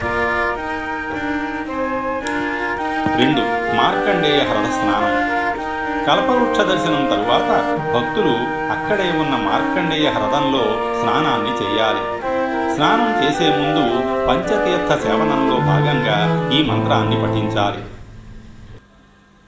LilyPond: <<
  \new Staff \with { instrumentName = "flute" } { \time 4/4 \tempo 4 = 108 d''4 g''2 gis''4~ | gis''4 g''4 f''4 g''4 | gis''8 g''8 f''4 g''2 | f''2 g''2~ |
g''2 a''4 ais''4~ | ais''2 g''4 f''4 | g''8 f''8 e''4 d''4 c''4 | b'2 a'2 | }
  \new Staff \with { instrumentName = "saxophone" } { \time 4/4 ais'2. c''4 | ais'2~ ais'8 gis'8 g'4 | c''4. ais'4. c''4~ | c''4 ais'2.~ |
ais'2 c''4 d''4~ | d''2 c''8 ais'8 a'4 | g'2 gis'4 a'4~ | a'4 gis'4 e'2 | }
  \new Staff \with { instrumentName = "cello" } { \time 4/4 f'4 dis'2. | f'4 dis'4 f'4 d'4 | dis'4 f'4 dis'2~ | dis'4 d'4 dis'2~ |
dis'2. f'4~ | f'2 e'4 f'4 | d'4 c'4 d'4 e'4 | f'4 e'8 d'8 c'2 | }
  \new Staff \with { instrumentName = "double bass" } { \time 4/4 ais4 dis'4 d'4 c'4 | d'4 dis'4 ais4 b4 | c'4 d'4 dis'8 d'8 c'8 ais8 | gis4 ais4 dis2 |
dis'4 cis'4 c'4 ais4~ | ais2 c'4 d'4 | b4 c'4 b4 a4 | d4 e4 a,2 | }
>>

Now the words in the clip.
రెండు. మార్కండేయ హ్రద స్నానం కల్పవృక్ష దర్శనం తరువాత భక్తులు అక్కడే ఉన్న మార్కండేయ హ్రదంలో స్నానాన్ని చేయాలి. స్నానం చేసే ముందు పంచతీర్థ సేవనంలో భాగంగా ఈ మంత్రాన్ని పఠించాలి.